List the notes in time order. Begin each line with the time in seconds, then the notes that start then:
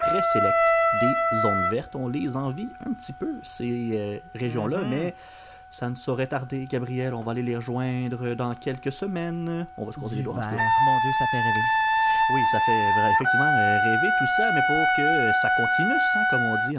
0.00 E5
1.75 F#5
10.57 A5
13.23 F#5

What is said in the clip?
très sélect des zones vertes. On les envie un petit peu, ces euh, régions-là, Mhm. mais ça ne saurait tarder, Gabriel. On va aller les rejoindre dans quelques semaines. On va se croiser les doigts. Mon Dieu, ça fait rêver. Oui, ça fait effectivement euh, rêver tout ça, mais pour que euh, ça continue, hein, comme on dit